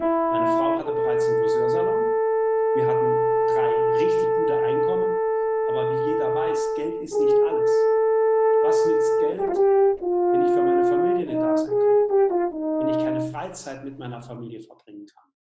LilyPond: \new Staff \with { instrumentName = "horn" } { \time 4/4 \tempo 4 = 144 e'2 a'2~ | a'1~ | a'1~ | a'1~ |
a'4 gis'4 a'2~ | a'2~ a'8 g'16 f'16 g'4 | f'2. dis'4 | gis'4 g'8 f'8 dis'2 | }